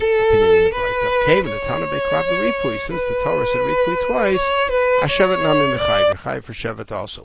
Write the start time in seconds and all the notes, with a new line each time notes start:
0.00 A4
0.71 B4
1.45 C#5
2.90 B4
4.32 C#5
4.69 B4
5.07 C#5
5.77 D5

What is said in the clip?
opinion in the Breita, came in the Tana Bekra Ripui, since the Torah said Ripui twice, Hashevet Nami Mechayev, Yechayev for Shevet also.